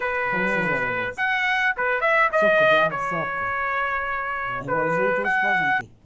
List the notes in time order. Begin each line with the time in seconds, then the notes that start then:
0.00 B4
1.17 F#5
1.76 B4
2.00 E5
2.32 D#5
2.90 C#5
4.67 B4
5.23 F#5